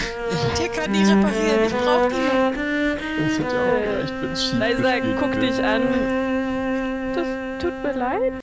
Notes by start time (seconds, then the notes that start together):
0.00 A#3
0.85 G3
1.29 A3
1.71 B3
2.11 C4
2.55 D4
2.99 D#4
3.41 B3
3.85 C4